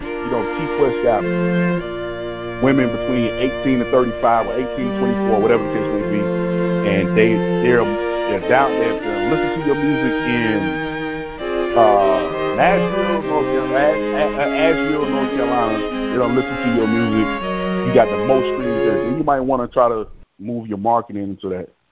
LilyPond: <<
  \new Staff \with { instrumentName = "violin" } { \time 4/4 \tempo 4 = 100 ais'2 c''4 d''4~ | d''1~ | d''4 c''2.~ | c''4 d''4 dis''4 f''4 |
g''2. d''4 | dis''4 d''4 c''2 | f''4 dis''2 f''4 | fis''8 f''8 dis''2 cis''4 | }
  \new Staff \with { instrumentName = "violin" } { \time 4/4 f'1~ | f'1 | g'2 f'2 | a'4 ais'4 a'4 ais'4~ |
ais'2. gis'8 g'8~ | g'8 c''4 b'8 g'4 gis'4~ | gis'1 | cis''2 c''4 gis'4 | }
  \new Staff \with { instrumentName = "viola" } { \time 4/4 d'2 a4 ais4~ | ais1~ | ais2 a2 | f'2 dis'4 f'4 |
dis'2. f'4 | dis'8 g'8 gis'8 g'16 f'16 dis'2 | cis'4 c'8 cis'8 dis'8 c'8 cis'4~ | cis'4 ais'4 gis'8 fis'8 f'4 | }
  \new Staff \with { instrumentName = "cello" } { \time 4/4 ais2 f4 ais,4~ | ais,2. ais4 | g4 dis4 f2~ | f4 ais4 c'4 d'4 |
dis'4 dis2 c'8 b8 | c'8 dis8 f8 g8 c4 gis4 | cis'4 gis8 ais8 c'8 gis8 cis'8 c'8 | ais8 gis8 fis4 gis4 cis4 | }
>>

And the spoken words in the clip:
you know if T Quest got women between 18 and 35 or 18 and 24, whatever the case may be, and they they're they're down they're, they're listen to your music in uh, Nashville, North Carolina, Asheville, North Carolina. They don't listen to your music. You got the most streams there. Then you might want to try to move your marketing into that